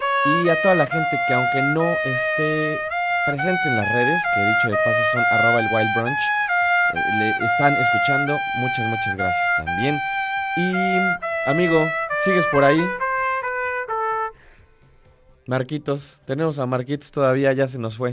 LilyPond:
\new Staff \with { instrumentName = "trumpet" } { \time 4/4 \tempo 4 = 134 cis''4 dis''4 f''2 | dis''2~ dis''8 f''4 fis''8~ | fis''8 gis''4 f''4 dis''4 f''8~ | f''8 g''4 gis''4 f''4 g''8~ |
g''8 f''2 g''4.~ | g''8 f''4 g''2~ g''8 | f''4 e''2 d''4 | c''8 b'8 c''4 b'4 a'4 | }